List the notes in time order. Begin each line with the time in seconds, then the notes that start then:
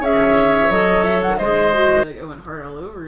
0.00 C#4 G#4 C#5 E5
0.69 F#3 A4 D#5
1.03 E5
1.22 F#5
1.37 G#3 G#4 C5 D#5
1.73 F#4